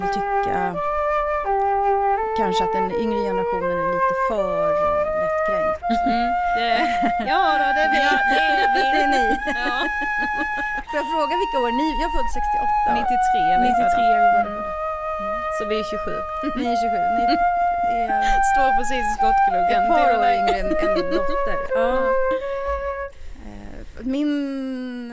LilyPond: \new Staff \with { instrumentName = "flute" } { \time 4/4 \tempo 4 = 83 g'4 d''4 g'4 a'4 | ais'4 c''4 d''4 dis''4 | f''2 g''2~ | g''4 gis''2 ais''4~ |
ais''4 gis''4 fis''4 f''4 | dis''2. f''4~ | f''4 g''4 gis''8 g''8 f''4~ | f''8 dis''8 cis''4 c''4 cis''4 | }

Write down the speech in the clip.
väl tycka kanske att den yngre generationen är lite för uh, lättkränkt. Mm, det, ja då, det är vi. Ja, det är vi. Det är ni. Ja. Får jag fråga vilka år ni, jag är född 68. 93 är vi 93 är vi båda födda. Så vi är 27. Ni är 27. Ni är Står precis i skottgluggen. ett par år yngre än, än min dotter. Ja. Eh, Min